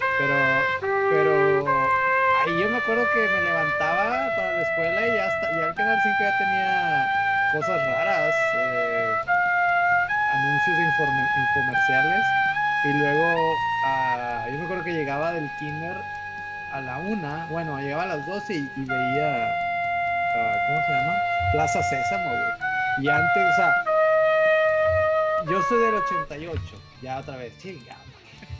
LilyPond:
\new Staff \with { instrumentName = "trumpet" } { \time 4/4 \tempo 4 = 73 c''4 g'4 c''4 d''4~ | d''4 e''2 g''4~ | g''4~ g''16 e''2 f''8.~ | f''16 gis''2 g''4 gis''8.~ |
gis''16 ais''4 gis''2~ gis''8.~ | gis''2. f''4~ | f''2.~ f''8 fis''8 | f''4 dis''2 cis''4 | }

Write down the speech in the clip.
Pero, pero ahí yo me acuerdo que me levantaba para la escuela y ya, hasta, ya el Canal 5 ya tenía cosas raras, eh, anuncios de informe, infomerciales. Y luego uh, yo me acuerdo que llegaba del kinder a la una, bueno, llegaba a las 12 y, y veía, uh, ¿cómo se llama? Plaza Sésamo, güey. Y antes, o sea, yo soy del 88, ya otra vez, chinga.